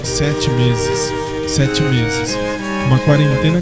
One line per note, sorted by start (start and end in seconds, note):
0.00 1.62 D#3
0.00 3.55 D#4
0.00 1.63 G4
0.00 1.62 A#4
1.62 1.94 C4
1.62 1.94 G#4
1.62 2.26 F#5
1.94 2.27 A#3
1.94 2.26 A#4
2.26 2.58 G#3
2.26 2.59 C5
2.26 3.55 G#5
2.58 2.90 G3
2.58 2.92 C#5
2.93 3.55 G#3
2.93 3.55 C5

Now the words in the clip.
sete meses, sete meses, uma quarentena